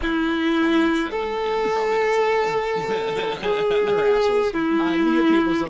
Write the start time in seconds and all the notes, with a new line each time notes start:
0.02 E4
1.10 A4
3.42 G#4
4.53 E4